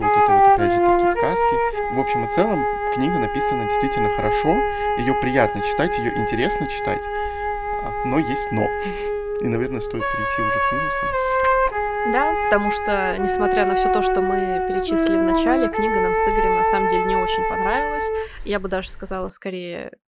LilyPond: \new Staff \with { instrumentName = "flute" } { \time 4/4 \tempo 4 = 105 gis'8 g'8 f'4 ais'4 gis'4~ | gis'1~ | gis'1~ | gis'1~ |
gis'4. cis''2 c''8~ | c''8 gis'2~ gis'8 fis'4~ | fis'2 e'4. a'8~ | a'1 | }